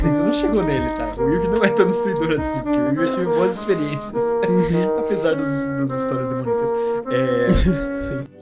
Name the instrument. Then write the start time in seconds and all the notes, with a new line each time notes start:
bassoon
0.00 D4
0.57 D#4
1.16 A#3
2.36 D#4
2.64 D4
2.96 C4
3.24 A#3
3.55 G#3
4.12 A#3
4.70 D#3
5.28 C#4
5.88 C4
6.44 A#3
7.04 C4
7.65 C#4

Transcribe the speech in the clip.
Não chegou nele, tá? O Irvi não é tão destruidor assim, porque o Irvi eu tive boas experiências. Uhum. Apesar dos, das histórias demoníacas. É, Sim.